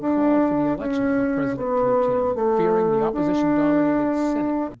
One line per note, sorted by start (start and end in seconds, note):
0.00 0.78 D4
0.78 1.56 C#4
1.56 2.35 B3
2.35 3.12 A3
3.12 4.70 D4